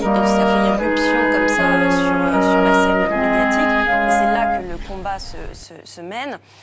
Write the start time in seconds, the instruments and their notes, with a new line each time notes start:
0.00 bassoon G3, clarinet A#3, oboe A#4, flute D#5
0.78 bassoon G#3, clarinet D#4, oboe G#4, flute B4
1.55 bassoon F3, clarinet C#4, flute C#5
2.30 bassoon F#3, oboe A#4, flute D#5
3.09 bassoon G#3, clarinet C4, oboe G#4
3.85 bassoon C#3, clarinet G#3, flute F5